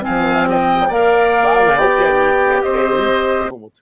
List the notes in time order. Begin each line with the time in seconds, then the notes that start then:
0.00 C4 F5 G#5
0.08 F3
0.49 D#5 G5
0.88 A#3 A#4 D5 F5
1.76 B3 G4 G5
2.62 C4 C5 D#5